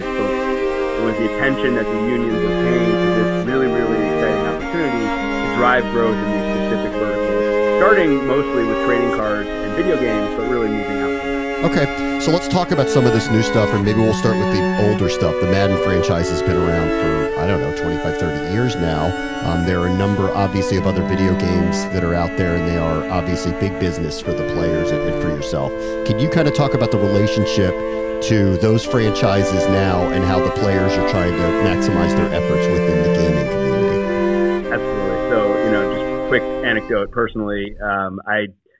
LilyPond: <<
  \new Staff \with { instrumentName = "violin" } { \time 4/4 \tempo 4 = 52 c''2 d''4 dis''4 | f''4 dis''4 c''4 cis''4 | dis''4 f''2 fis''4 | a''4 d''4 e''4 fis''4~ |
fis''2 e''2~ | e''4 d''4 c''2~ | c''4 d''4 e''2 | d''2 c''2 | }
  \new Staff \with { instrumentName = "violin" } { \time 4/4 g'4 gis'2 g'4 | ais'2 gis'4. g'8 | gis'2. a'8 b'8 | cis''4 b'4 a'2~ |
a'4 b'2 a'4~ | a'1~ | a'4 g'2 c''4~ | c''4 b'4 g'2 | }
  \new Staff \with { instrumentName = "viola" } { \time 4/4 dis'2 f'4 ais4 | cis'4 dis'2 cis'4 | dis'4 cis'2. | fis'4. g'8 fis'8 e'8 d'4~ |
d'2. cis'4~ | cis'4 f'4 e'2~ | e'4 d'4 c'8 d'8 e'4 | a'4 g'8 f'8 dis'2 | }
  \new Staff \with { instrumentName = "cello" } { \time 4/4 c'8 ais8 gis4 f4 dis4 | ais8 gis8 g4 gis4 ais4 | c'4 cis'2 a8 gis8 | fis4 b4 cis'4 d'4 |
cis'4 b4 g4 a4~ | a4 d4 a2~ | a4 b4 c'8 b8 a8 g8 | f4 g4 c2 | }
>>